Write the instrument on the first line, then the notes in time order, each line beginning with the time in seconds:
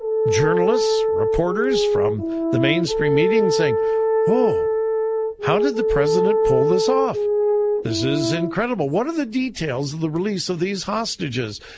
horn
0.00 A4
1.44 G#4
2.18 E4
2.86 A4
5.39 G#4
5.72 A4
7.11 G#4
7.85 E4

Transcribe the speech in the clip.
journalists, reporters from the mainstream media saying, Oh, how did the president pull this off? This is incredible. What are the details of the release of these hostages?